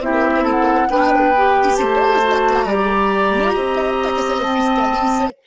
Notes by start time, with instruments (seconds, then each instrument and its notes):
0.00 bassoon C4, clarinet E4, oboe G4, flute E5
0.43 oboe A4
0.49 flute F#5
0.88 bassoon B3, clarinet D4, oboe B4, flute G5
1.36 clarinet G4
1.76 bassoon A3, oboe C5, flute A5
2.22 clarinet F#4
2.64 bassoon G3, clarinet G4, oboe D5, flute A#5
3.53 bassoon C4, oboe D#5
4.41 clarinet C4, flute A5